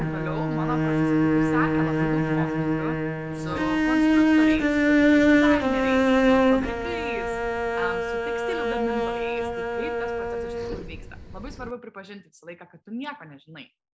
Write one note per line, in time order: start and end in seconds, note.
0.00 3.56 D#3
3.57 4.59 D#4
4.59 5.60 D4
5.60 6.62 C4
6.64 10.71 A#3